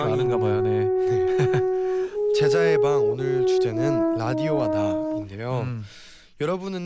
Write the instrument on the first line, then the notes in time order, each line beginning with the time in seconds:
horn
0.00 F#4
2.11 G#4
3.18 F#4
3.70 E4
4.22 D#4